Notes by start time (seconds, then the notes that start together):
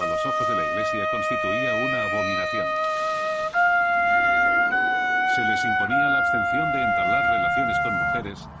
0.00 D#5
3.53 F5
4.71 F#5
5.89 F5